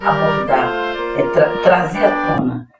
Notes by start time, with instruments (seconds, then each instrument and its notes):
0.00 bassoon G3, clarinet G4, oboe A#4, flute D5
0.46 bassoon A3, clarinet F4, oboe C5, flute F5
0.93 bassoon A#3, flute D5
1.21 oboe A#4
1.92 bassoon B3, clarinet D4, oboe D5, flute G5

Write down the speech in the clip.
abordar, é, tra, trazer à tona,